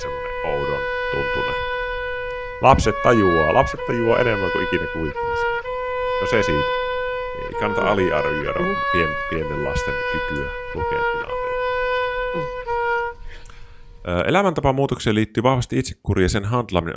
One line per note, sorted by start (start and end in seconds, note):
0.00 2.81 B4
2.82 3.75 C#5
3.77 5.14 B4
5.14 5.61 A#4
5.63 7.51 B4
7.52 7.97 A#4
7.97 8.44 B4
8.44 9.38 C#5
9.40 10.77 B4
10.77 11.24 A#4
11.27 12.66 B4
12.66 13.12 A#4